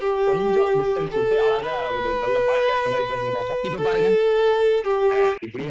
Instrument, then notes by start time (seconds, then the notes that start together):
violin
0.00 G4
1.11 A4
1.63 B4
3.77 A4
4.84 G4